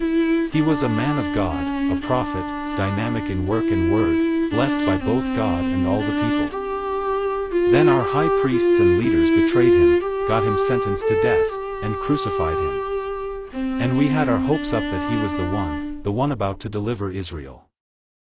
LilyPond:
\new Staff \with { instrumentName = "viola" } { \time 4/4 \tempo 4 = 120 e'4 d'2 cis'4 | d'2. e'4~ | e'4 d'4 c'2 | d'4 g'2 f'4 |
g'4 f'4 e'4 f'4 | g'2 a'4 g'4~ | g'2. c'4~ | c'4 d'2. | }